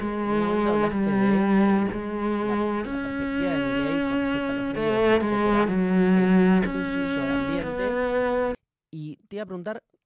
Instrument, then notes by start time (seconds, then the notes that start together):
cello
0.00 G#3
0.91 G3
1.92 G#3
2.84 C#4
4.75 A3
5.21 G#3
5.68 F#3
6.65 C#4
7.62 B3